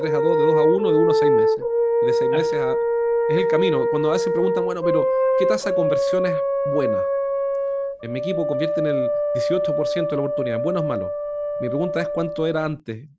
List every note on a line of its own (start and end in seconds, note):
0.00 0.78 A#4
0.78 1.58 A4
1.60 4.80 A#4
4.80 5.60 C5
5.60 7.99 C#5
7.99 12.79 D5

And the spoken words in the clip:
tres a dos, de dos a uno, de uno a seis meses. De seis meses a... Es el camino. Cuando a veces preguntan, bueno, pero ¿qué tasa de conversión es buena? En mi equipo convierten el 18% de la oportunidad. ¿Bueno o malo? Mi pregunta es cuánto era antes.